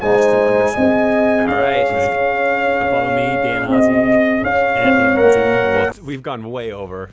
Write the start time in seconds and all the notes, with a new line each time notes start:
0.00 G#3 D#4 C5 G#5
0.73 C4 G#4 D#5
1.47 C#4 C#5 F5
3.67 C4 D#5
4.42 C#4 C#5 F5
4.83 C4
5.15 A#3 A#4 F#5